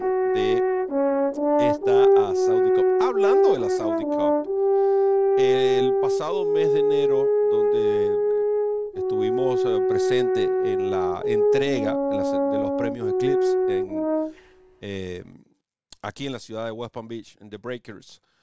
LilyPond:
\new Staff \with { instrumentName = "horn" } { \time 4/4 \tempo 4 = 134 fis'2 cis'4 d'4 | g'4 fis'2 g'4 | fis'8 e'8 d'4 g'2~ | g'2 gis'2~ |
gis'1 | fis'1~ | fis'4 gis'4 cis'2~ | cis'4 fis'2 dis'4 | }